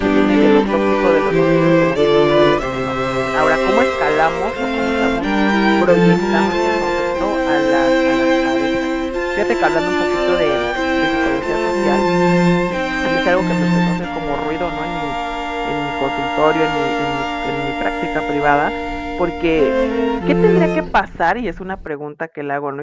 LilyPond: <<
  \new Staff \with { instrumentName = "violin" } { \time 4/4 \tempo 4 = 92 g'8 a'8 b'4 c''4 d''4 | e''2. f''4 | g''4 a''2 g''4~ | g''2 a''2 |
g''4. a''2 g''8~ | g''8 a''4 f''2~ f''8~ | f''1~ | f''2.~ f''8 dis''8 | }
  \new Staff \with { instrumentName = "violin" } { \time 4/4 d'4 g'2 a'8 b'8 | c''1 | ais'4 a'8 ais'8 c''2~ | c''2. d''4~ |
d''8 c''2.~ c''8~ | c''4. ais'2~ ais'8~ | ais'1~ | ais'2 c''8 ais'8 a'4 | }
  \new Staff \with { instrumentName = "viola" } { \time 4/4 b8 c'8 d'4 e'4 f'4 | g'2. c'4 | d'8 e'8 f'2 e'4~ | e'2 f'2~ |
f'8 e'4 f'2 dis'8~ | dis'4. d'2~ d'8~ | d'1~ | d'2 c'4 f'4 | }
  \new Staff \with { instrumentName = "cello" } { \time 4/4 g2 e4 d4 | c4 c'4 ais4 a4 | g4 f8 g8 a8 ais8 c'4~ | c'2 f'8 e'8 d'8 c'8 |
ais8 c'8 ais8 a8 g8 f4 c'8~ | c'8 f4 ais2~ ais8~ | ais1~ | ais2 a4 f4 | }
>>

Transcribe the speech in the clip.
Que viene de lo tóxico, de lo nocivo y, como bien dices, de lo venenoso. Ahora, ¿cómo escalamos o cómo estamos proyectando este concepto a las a las parejas? Fíjate que hablando un poquito de de psicología social, a mí es algo que me empezó a hacer como ruido, ¿no? En mi en mi consultorio, en mi, en mi, en mi práctica privada, porque ¿qué tendría que pasar? Y es una pregunta que le hago, ¿no?